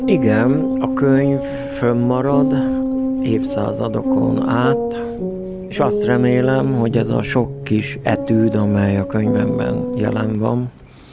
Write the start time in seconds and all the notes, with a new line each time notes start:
0.00 C4
1.12 C#4
2.30 C4
3.45 C#4
4.02 C4
4.62 A#3
5.18 F#3
5.75 G#3
6.89 C#3
8.08 C#4
9.24 B3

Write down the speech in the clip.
Igen, a könyv fönnmarad évszázadokon át, és azt remélem, hogy ez a sok kis etűd, amely a könyvemben jelen van,